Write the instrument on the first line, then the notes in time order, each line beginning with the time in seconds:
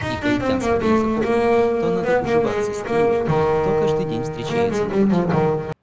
double bass
0.01 D#4
0.22 D4
0.40 C4
0.60 A#3
0.81 A3
1.23 A#3
2.04 B3
2.24 A#3
2.45 G#3
2.86 A#3
3.27 D#3
4.49 A#3
4.70 G#3
4.91 G3
5.11 F3
5.32 D#3